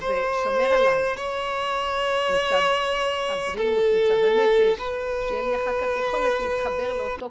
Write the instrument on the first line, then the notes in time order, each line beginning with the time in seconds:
violin
0.00 C5
1.16 C#5
3.57 A4
4.78 B4